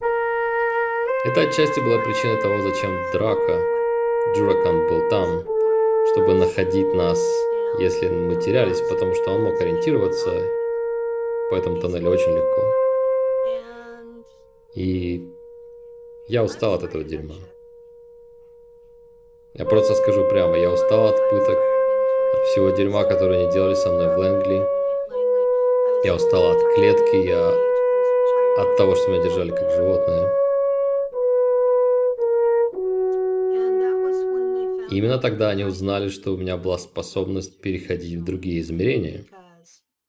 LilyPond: \new Staff \with { instrumentName = "horn" } { \time 4/4 \tempo 4 = 55 ais'4 c''2 ais'4~ | ais'4 a'4 ais'2~ | ais'2. c''4~ | c''8 ais'2.~ ais'8~ |
ais'2 c''2~ | c''4 cis''2 b'4 | ais'4 b'2 cis''4~ | cis''8 b'4 ais'8 fis'2 | }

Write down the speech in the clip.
Это отчасти была причиной того, зачем Драка, Джуракан был там, чтобы находить нас, если мы терялись, потому что он мог ориентироваться по этому тоннелю очень легко. И я устал от этого дерьма. Я просто скажу прямо, я устал от пыток, от всего дерьма, которое они делали со мной в Лэнгли. Я устал от клетки, я от того, что меня держали как животное. И именно тогда они узнали, что у меня была способность переходить в другие измерения.